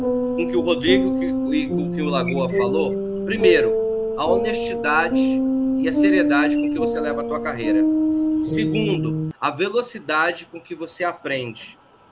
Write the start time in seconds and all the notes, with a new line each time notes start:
0.00 B3
0.86 C4
1.69 F3
2.50 G3
3.38 A3
4.26 A#3
5.10 C4
5.93 D4
6.77 A#3
7.62 D#4
8.47 D#3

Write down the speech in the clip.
com que o Rodrigo que, e com que o Lagoa falou. Primeiro, a honestidade e a seriedade com que você leva a tua carreira. Segundo, a velocidade com que você aprende.